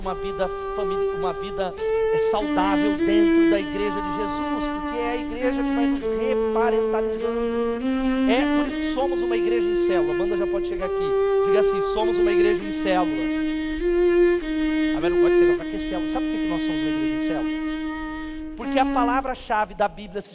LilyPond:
\new Staff \with { instrumentName = "viola" } { \time 4/4 \tempo 4 = 100 g'2. a'4 | d'4 e'4 d'2~ | d'4 cis'4 a2 | ais4 c'4 d'8 dis'8 f'4~ |
f'2 g'2 | f'4 dis'2 f'4 | dis'4 f'4 dis'2~ | dis'2. cis'4 | }